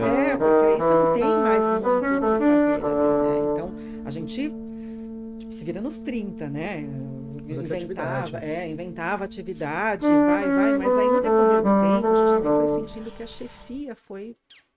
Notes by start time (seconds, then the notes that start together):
0.00 C#3
0.39 D#3
0.77 E3
1.20 A3
1.83 B3
2.01 C#4
2.21 A3
2.39 D4
2.80 D3
3.60 A3
10.00 D4
10.39 C#4
10.82 B3
11.23 A3
11.63 G3
12.01 A3
12.41 D3